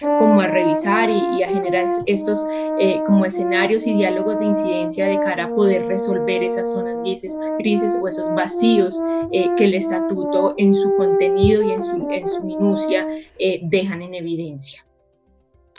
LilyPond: \new Staff \with { instrumentName = "horn" } { \time 4/4 \tempo 4 = 145 d'4 dis'4 f'4. g'8 | f'4 dis'2. | f'4 dis'2. | d'4 ais2.~ |
ais4. dis'4 f'4 dis'8~ | dis'8 f'4 e'4 f'4 e'8~ | e'8 d'4 g'2~ g'8 | a'8 f'8 d'8 g'16 f'16 dis'2 | }